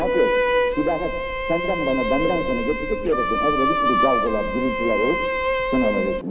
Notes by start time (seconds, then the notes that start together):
0.00 B4
0.72 C5
3.11 D5
4.26 C5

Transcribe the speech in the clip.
atıyor. Hilafet senden bana, benden sana geçecek diyerekten arada bir sürü kavgalar, gürültüler olup sen alacaksın,